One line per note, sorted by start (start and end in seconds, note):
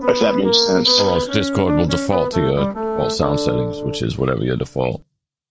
0.00 0.42 B3
0.43 0.84 A#3
0.84 1.26 B3
1.26 1.66 C#4
1.66 1.87 D4
1.87 2.09 C#4
2.10 2.31 B3
2.32 2.53 A3
2.56 2.73 G3
2.73 3.16 A3
3.18 4.02 D3